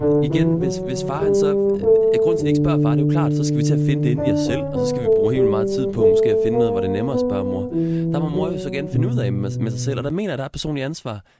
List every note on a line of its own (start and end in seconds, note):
0.00 0.29 D3
0.29 0.59 E3
0.59 1.19 F#3
1.19 1.79 G3
1.81 2.39 A3
2.39 4.17 D3
4.17 4.47 D4
4.48 4.74 C#4
4.74 5.03 B3
5.03 5.33 A3
5.34 5.94 G3
5.98 6.52 A3
6.52 7.12 A#3
7.12 7.71 B3
7.71 8.30 E3
8.34 8.92 F#3
8.92 10.10 B2